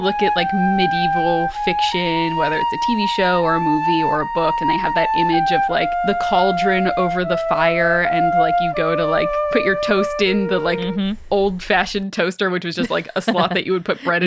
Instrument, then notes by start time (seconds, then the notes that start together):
flute
0.00 G#5
0.38 G5
1.53 G#5
1.90 A#5
3.42 A5
4.19 A#5
4.95 A5
5.32 G5
5.69 F5
7.21 E5
7.97 F5
8.73 D5
10.25 A#4